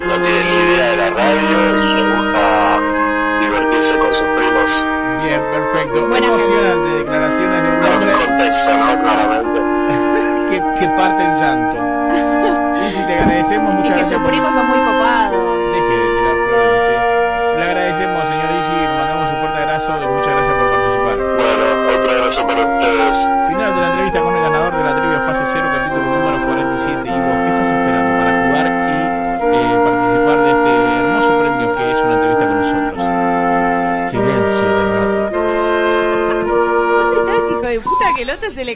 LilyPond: <<
  \new Staff \with { instrumentName = "flute" } { \time 4/4 \tempo 4 = 51 c''4 dis''4 c''4 ais'4~ | ais'8 c''8 cis''4 dis''4 f''8 fis''8 | gis''4 g''4 gis''4 g''4 | a''4 ais''4 f''4 g''4~ |
g''2 dis''4 f''8 g''8 | gis''4 g''2 f''4~ | f''2. g''4 | f''4 dis''2 d''4 | }
  \new Staff \with { instrumentName = "oboe" } { \time 4/4 gis'4 ais'4. gis'8 g'4~ | g'8 a'8 ais'4 gis'2 | ais'1 | c''4 d''2 dis''4~ |
dis''4 d''4 c''4 ais'4 | c''8 cis''8 ais'8 cis''8 c''8 ais'8 a'4~ | a'4 ais'2. | a'4 ais'4 c''4 ais'4 | }
  \new Staff \with { instrumentName = "clarinet" } { \time 4/4 f'4 dis'2.~ | dis'4 f'4 dis'4 cis'8 dis'8 | f'4 dis'4 ais4 dis'4~ | dis'4 f'4 ais'2~ |
ais'4 g'2 f'4~ | f'2 e'4 c'4~ | c'4 d'2 dis'8 d'8 | c'4 g'4 f'2 | }
  \new Staff \with { instrumentName = "bassoon" } { \time 4/4 f4 g4 gis4 dis4 | dis'4 ais4 c'4 cis'4 | d'4 dis'4 d'4 dis'8 d'8 | c'4 ais2 dis'4~ |
dis'4 b4 c'4 cis'4 | c'8 ais8 c'4 c4 f4~ | f4 ais2 dis4 | f4 g4 a4 ais4 | }
>>